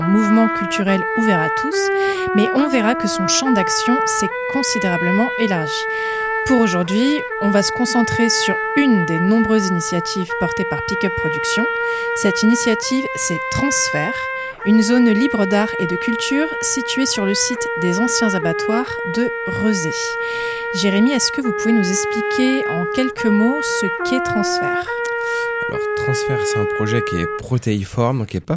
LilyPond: \new Staff \with { instrumentName = "trumpet" } { \time 4/4 \tempo 4 = 70 e'4 a'4 g'8 fis'8 e'4 | a'4 b'4. a'4. | b'8 a'2.~ a'8 | ais'2. c''4~ |
c''4 ais'2. | b'8 ais'4 gis'8 ais'2~ | ais'4 gis'2 ais'4 | f'4 ais'4 gis'2 | }